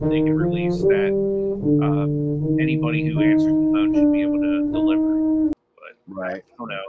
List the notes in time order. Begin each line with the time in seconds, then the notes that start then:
0.00 D#3
0.39 F3
0.81 G3
1.62 D3
2.40 D#3
3.15 D#4
3.93 D4
4.73 D#4